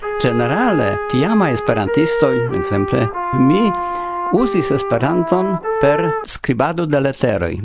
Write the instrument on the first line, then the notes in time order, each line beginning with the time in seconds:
trombone
0.01 G#4
1.86 A#4
2.49 G4
3.13 F4
4.36 G4
4.99 E4
5.63 A4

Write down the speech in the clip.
Generale, tiama esperantistoj, ekzemple mi, usis Esperanton per scribado de leteroj.